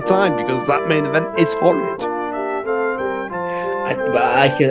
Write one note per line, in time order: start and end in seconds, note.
0.00 0.66 A#3
0.00 0.66 D4
0.00 0.67 F4
0.00 1.32 D5
0.66 1.31 G3
0.66 1.98 E4
0.66 1.33 A#4
1.31 1.97 A3
1.31 1.65 A4
1.31 2.00 C5
1.65 1.98 G4
1.97 2.63 A#3
1.97 2.64 D4
1.97 2.31 F4
1.97 2.32 D5
2.32 2.66 G4
2.32 2.65 E5
2.63 2.96 A3
2.63 3.29 C4
2.63 2.96 A4
2.63 2.98 F5
2.96 3.30 G3
2.96 3.29 A#4
2.96 3.30 G5
3.29 3.62 F3
3.29 3.93 F4
3.29 4.60 C5
3.29 3.97 A5
3.62 3.95 G3
3.93 4.26 C4
3.93 4.60 G5
3.99 4.32 A3
4.31 4.60 B3
4.31 4.60 D4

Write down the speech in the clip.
time because that main event is horrid. I, but I could,